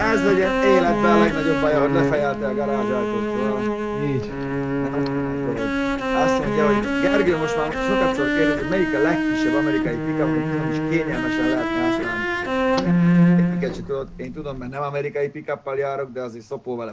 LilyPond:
\new Staff \with { instrumentName = "cello" } { \time 4/4 \tempo 4 = 140 cis'4 c'4 gis4 cis'4 | cis4 gis2.~ | gis2 cis2~ | cis4 cis'4 c'4 gis4 |
cis'4 ais4 c'4 d'4 | dis'2. dis4~ | dis2 dis'4 e'4 | f'4 c'4 f2 | }